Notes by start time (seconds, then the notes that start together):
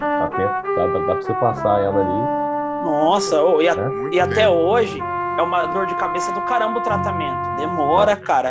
0.00 D4
0.32 F#4
0.64 G4
1.25 F#4
1.56 E4
1.88 D4
3.12 G4
4.98 F4